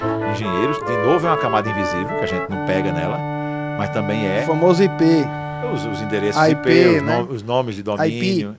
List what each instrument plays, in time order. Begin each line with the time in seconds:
0.00 tuba A2, trombone C#4, horn E4, trumpet A4
0.20 trombone D4, trumpet B4
0.40 tuba A3, trombone E4, horn A4, trumpet C#5
0.79 tuba G#3, trombone F4
0.85 horn B4, trumpet D5
1.23 tuba A3, trombone E4, horn A4, trumpet C#5
1.44 tuba G3
1.62 tuba F#3, trombone D4, trumpet D5
1.89 tuba D3
2.08 tuba A3, trumpet E5
2.28 trombone C#4
2.48 tuba D3, trombone D4, trumpet F#5
6.40 tuba D4
6.81 tuba C#4, trombone E4, trumpet E5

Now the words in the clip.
engenheiros. De novo, é uma camada invisível, que a gente não pega nela, mas também é O famoso IP. os, os endereços IP, IP, os, né? no- os nomes de domínio.